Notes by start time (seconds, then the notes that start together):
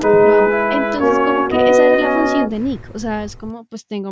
0.00 G#3 D#4 G#4 B4
0.50 E4
0.99 A#3 C#4 F#4 C#5
1.50 B3 D#5
2.00 C#4